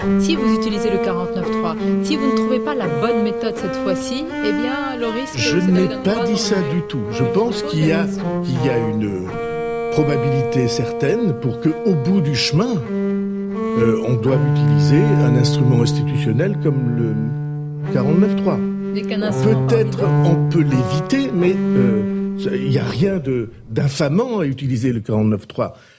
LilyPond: \new Staff \with { instrumentName = "double bass" } { \time 4/4 \tempo 4 = 84 g8 a8 ais4 a8 g8 a4 | ais4 c'4 d'4 dis'8 d'8 | c'8 ais8 gis4 ais8 gis8 g8 f8 | dis4 ais2.~ |
ais2 g4 a4 | d1~ | d4 g2 c4 | d4 fis4 g2 | }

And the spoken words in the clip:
si vous utilisez le 49.3, si vous ne trouvez pas la bonne méthode cette fois-ci, eh bien le risque. Je n'ai pas dit ça du tout. Je pense qu'il y, a, qu'il y a une probabilité certaine pour que, au bout du chemin, euh, on doive utiliser un instrument institutionnel comme le 49.3. Peut-être on peut l'éviter, mais euh, il n'y a rien d'infamant à utiliser le 49.3.